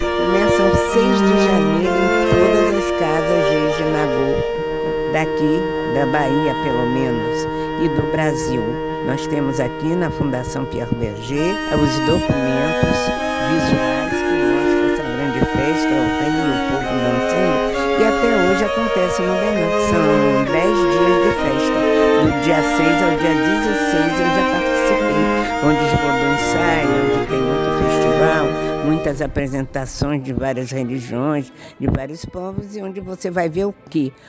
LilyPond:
<<
  \new Staff \with { instrumentName = "violin" } { \time 4/4 \tempo 4 = 66 d''4 dis''4 f''8 dis''8 d''4~ | d''4 dis''2.~ | dis''1~ | dis''8 ais''4 gis''2~ gis''8~ |
gis''8 fis''2. f''8~ | f''8 dis''2 cis''4 dis''8~ | dis''8 f''4 g''2 f''8~ | f''2 dis''2 | }
  \new Staff \with { instrumentName = "violin" } { \time 4/4 ais'2 c''4 ais'4~ | ais'1~ | ais'1~ | ais'8 dis''2. ais'8~ |
ais'2~ ais'8 dis''4 cis''8~ | cis''4. c''4 ais'4. | a'8 ais'2 c''4. | ais'4. gis'8 g'2 | }
  \new Staff \with { instrumentName = "viola" } { \time 4/4 f'4 g'4 f'4. g'8 | gis'4 g'2.~ | g'1~ | g'2~ g'8 dis'4 f'8~ |
f'8 dis'2 gis'4.~ | gis'8 ais'4 gis'4 f'4 dis'8~ | dis'8 d'4 dis'2~ dis'8~ | dis'4 d'4 ais2 | }
  \new Staff \with { instrumentName = "cello" } { \time 4/4 ais4 g4 a4 ais4~ | ais4 dis2.~ | dis1~ | dis8 dis'4 b4 c'4 d'8~ |
d'8 dis'4. cis'8 c'4 cis'8~ | cis'8 ais4 gis4 ais4 c'8~ | c'8 ais4 dis'8 d'8 c'8 ais8 gis8 | ais4 ais,4 dis2 | }
>>